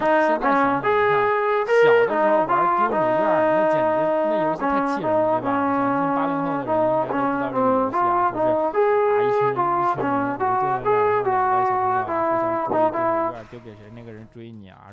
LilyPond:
\new Staff \with { instrumentName = "trombone" } { \time 4/4 \tempo 4 = 144 dis'4 cis'4 gis'2 | ais'4 dis'4 f'4 dis'4~ | dis'2. cis'4 | dis'4 cis'2. |
dis'4 cis'4 c'4 f'4 | dis'4 gis'2 f'4 | cis'4 fis'4 gis'4 fis'4~ | fis'4 e'4. dis'8 e'4 | }